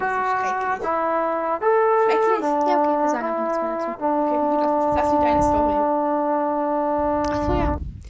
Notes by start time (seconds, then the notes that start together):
0.00 F#4
0.83 E4
1.61 A4
2.40 D4
3.19 E4
3.99 D4